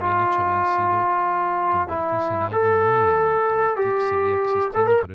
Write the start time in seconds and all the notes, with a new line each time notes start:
0.00 F4
1.87 E4
2.51 A4
3.76 G4
4.74 A4
4.86 A#4